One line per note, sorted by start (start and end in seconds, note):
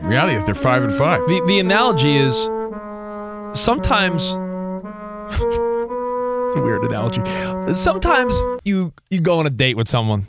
0.00 0.54 D#4
0.54 1.07 C#4
1.07 1.60 B3
1.64 2.69 A3
2.69 3.75 G#3
3.75 4.82 F#3
4.82 5.36 G#3
5.38 5.87 A#3
5.87 6.94 B3
6.96 8.03 F#3
8.04 8.57 B3